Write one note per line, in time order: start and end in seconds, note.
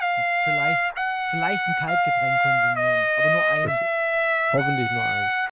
0.00 0.91 F5
0.96 1.87 F#5
1.87 2.75 F5
2.75 3.66 D#5
3.67 4.57 E5
4.57 5.48 F#5